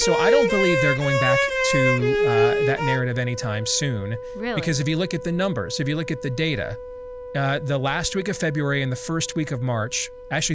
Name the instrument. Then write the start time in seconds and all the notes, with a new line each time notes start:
violin
0.00 A#4
0.48 C5
1.00 C#5
1.49 C5
2.00 G#4
2.76 A#4
3.00 B4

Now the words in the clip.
so I don't believe they're going back to uh, that narrative anytime soon. Really? Because if you look at the numbers, if you look at the data, uh, the last week of February and the first week of March, actually